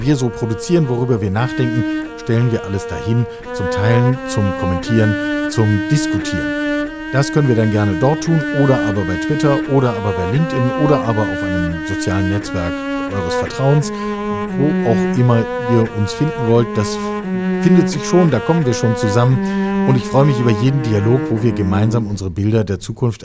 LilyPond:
\new Staff \with { instrumentName = "cello" } { \time 4/4 \tempo 4 = 87 ais2 dis'4 ais4~ | ais4 b4 c'4 d'4 | dis'4 d'4 dis'2 | d'4 dis'4 ais4 c'4 |
d'4 dis'4 cis'4 b8 ais8 | gis4 fis4 b4 ais4 | gis4 fis4 gis8 ais8 b4 | g4 gis4 dis4 gis,4 | }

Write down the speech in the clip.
wir so produzieren, worüber wir nachdenken, stellen wir alles dahin zum Teilen, zum Kommentieren, zum Diskutieren. Das können wir dann gerne dort tun oder aber bei Twitter oder aber bei LinkedIn oder aber auf einem sozialen Netzwerk eures Vertrauens, wo auch immer ihr uns finden wollt. Das findet sich schon, da kommen wir schon zusammen und ich freue mich über jeden Dialog, wo wir gemeinsam unsere Bilder der Zukunft